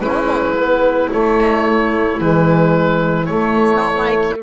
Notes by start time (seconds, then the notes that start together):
0.00 G#3 C#4 E4 B4
0.57 B3
1.10 A3 C#5
2.19 E3 G#3 B4
3.25 A3 C#5